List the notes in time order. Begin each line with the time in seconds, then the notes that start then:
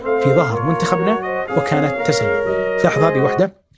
0.00 A3 C4 C5 F5
0.50 A#3 F4 A#4 C#5
0.96 F#3 F#4
1.22 C5 D#5
1.47 C#4 G#4 C#5 F5
1.71 C4
1.96 A#3 A#4
2.18 G#3
2.45 F#3 D#5
2.91 G#3 G#4 C5
3.17 F#4